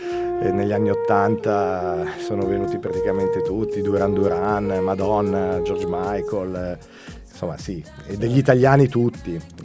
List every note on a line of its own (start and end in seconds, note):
0.00 0.70 F4
0.70 1.40 A#4
1.40 1.75 G#4
1.78 2.14 F#4
2.14 2.83 F4
2.83 3.55 A#4
3.57 4.62 G#4
4.62 4.96 A#4
4.96 6.39 G#4